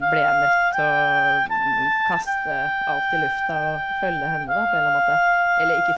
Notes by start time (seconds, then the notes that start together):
0.00 F5
0.72 G5
1.48 A5
2.25 G5
4.47 F5